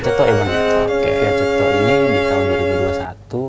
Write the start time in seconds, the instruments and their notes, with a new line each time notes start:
0.00 cello A#3, horn A#4 C#5, violin F#5
0.44 cello C4, horn G#4 D#5
0.87 cello C#4, horn C#5, violin F5